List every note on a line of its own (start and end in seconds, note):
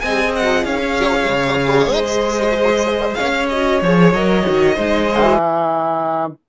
0.00 0.64 C4
0.00 3.51 G#4
0.00 0.66 D#5
0.00 0.32 G#5
0.35 0.64 F#5
0.64 1.27 C#4
0.64 1.92 C#5
0.64 1.91 F5
1.28 1.87 C#3
1.87 3.14 G#3
1.87 3.17 C5
1.87 3.14 D#5
3.14 3.82 C#4
3.14 4.74 C#5
3.14 3.45 F5
3.49 3.83 F#4
3.49 3.80 D#5
3.82 4.12 F3
3.82 4.15 G#4
3.82 4.13 C#5
4.12 4.43 F#3
4.12 4.44 A#4
4.12 5.39 D#5
4.44 4.77 D#3
4.44 4.75 F#4
4.74 5.39 G#3
4.74 5.08 D#4
4.74 5.37 C5
5.08 5.22 G#4
5.22 5.38 F#4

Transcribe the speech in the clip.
que o, que o Zé Olinho cantou antes de ser do boi de Santa Fé? Ah,